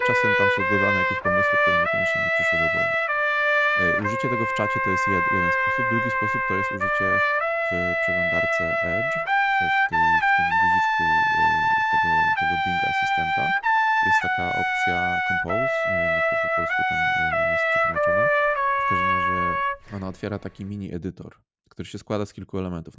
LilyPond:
\new Staff \with { instrumentName = "trumpet" } { \time 4/4 \tempo 4 = 97 b'4 c''4 d''4 e''4~ | e''4 d''4. c''4.~ | c''2. d''4 | e''2. g''4 |
a''8 g''8 a''2. | g''2 a''4 fis''4~ | fis''4 e''2 fis''4 | e''4 d''4 cis''2 | }